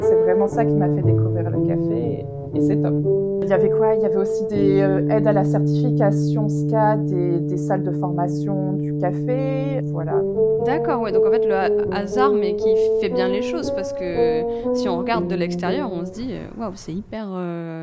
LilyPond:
\new Staff \with { instrumentName = "tuba" } { \time 4/4 \tempo 4 = 119 a4 d4 a,4 e4 | cis4 d4 g4 a4~ | a4 d2.~ | d1~ |
d1 | g8 a8 ais4 a4 gis8 fis8 | gis4 a4 b4 cis'4 | ais4 b4 f4 fis4 | }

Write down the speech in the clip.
c'est vraiment ça qui m'a fait découvrir le café et, c'est top. Il y avait quoi? Il y avait aussi des euh, aides à la certification SCA, des, salles de formation du café. Voilà. D'accord, ouais. Donc, en fait, le hasard, mais qui fait bien les choses parce que si on regarde de l'extérieur, on se dit euh, waouh, c'est hyper